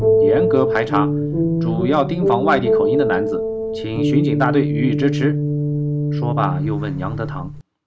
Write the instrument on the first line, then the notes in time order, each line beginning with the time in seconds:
tuba
0.00 A3
0.88 D3
1.32 E3
1.76 F#3
2.20 G3
2.63 A3
3.95 D3